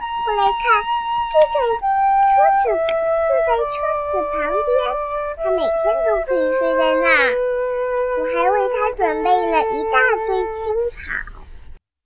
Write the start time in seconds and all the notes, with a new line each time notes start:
0.00 A#5
1.81 G5
2.66 E5
3.56 D5
5.36 E5
6.27 C5
7.16 B4
8.98 A4